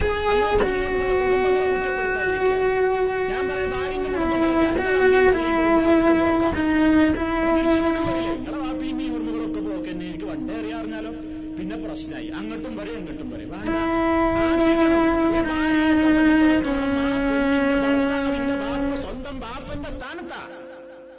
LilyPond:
\new Staff \with { instrumentName = "cello" } { \time 4/4 \tempo 4 = 101 gis'4 fis'2.~ | fis'2. e'4 | fis'4 e'2 dis'4 | e'2 dis'2~ |
dis'1~ | dis'2. e'4~ | e'2 dis'2 | cis'1 | }